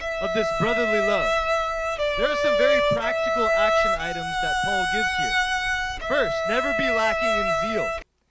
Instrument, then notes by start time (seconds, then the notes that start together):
violin
0.00 E5
1.98 D5
3.01 E5
3.99 F#5
6.00 E5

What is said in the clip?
of this brotherly love, there are some very practical action items that Paul gives here. First, never be lacking in zeal.